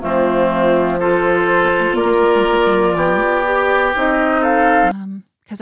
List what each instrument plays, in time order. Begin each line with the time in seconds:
0.00 bassoon F3, clarinet A3, oboe C4, flute F4
0.99 clarinet F4, oboe A4, flute C5
1.94 bassoon A#3, oboe A#4, flute D5
2.96 bassoon B3, oboe G4
3.44 clarinet G4
3.94 bassoon C4, clarinet D#4, flute D#5
4.41 oboe A4, flute F5